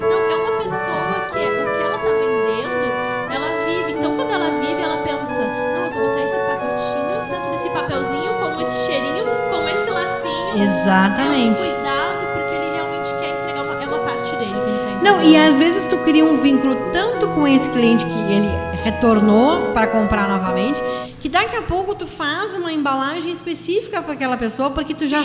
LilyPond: <<
  \new Staff \with { instrumentName = "trumpet" } { \time 4/4 \tempo 4 = 91 cis''4 d''4 e''8 d''8 cis''4 | d''4 e''4 fis''2 | gis''4 a''4 gis''2 | fis''4 dis''4 f''4 fis''8 ais''8 |
gis''4 f''2.~ | f''4 fis''4 dis''2~ | dis''2 fis''4 gis''4~ | gis''4 fis''4 e''4 dis''4 | }
  \new Staff \with { instrumentName = "horn" } { \time 4/4 a'2 b'4 a'4 | b'4 a'2. | b'4 cis''4 d''4 cis''8 b'8 | ais'4 b'2 cis''4 |
dis''4 cis''2.~ | cis''2 b'2~ | b'1~ | b'4 ais'8 b'8 cis''8 ais'8 b'4 | }
  \new Staff \with { instrumentName = "trombone" } { \time 4/4 e'4 fis'4 e'2 | fis'4 e'4 d'2~ | d'4 cis'8 fis'4. f'4 | fis'2 gis'4 fis'8 f'8 |
dis'4 gis'2.~ | gis'4 fis'2.~ | fis'4 gis'4 fis'4. e'8~ | e'8 dis'8 cis'4 fis'2 | }
  \new Staff \with { instrumentName = "tuba" } { \time 4/4 a4 fis4 gis4 a4 | b4 cis'4 d'4 cis'4 | b4 a4 b4 cis'4 | fis4 b4 ais8 gis8 ais4 |
c'4 cis'2.~ | cis'4 ais4 b2~ | b8 ais8 gis8 fis8 e8 dis8 e4 | e,4 fis8 gis8 ais8 fis8 b4 | }
>>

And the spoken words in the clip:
Não, é uma pessoa que é, o que ela tá vendendo, ela vive. Então, quando ela vive, ela pensa: não, eu vou botar esse pacotinho dentro desse papelzinho, com esse cheirinho, com esse lacinho. É um Exatamente. cuidado, porque ele realmente quer entregar uma, é uma parte dele que ele tá entregando. Não, e às vezes tu cria um vínculo tanto com esse cliente que ele retornou para comprar novamente, que daqui a pouco tu faz uma embalagem específica para aquela pessoa, porque tu já